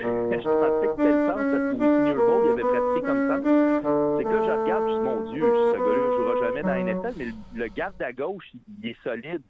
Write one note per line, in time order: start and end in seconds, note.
0.00 0.41 A#2
0.43 0.95 D#3
0.97 1.34 D4
1.34 1.75 C#4
1.79 2.16 D4
2.16 2.57 A#3
2.60 3.01 B3
3.01 3.42 C#4
3.42 3.82 D4
3.82 4.23 D3
4.23 5.36 A3
5.39 5.75 A#3
5.75 6.58 B3
6.62 7.03 F#3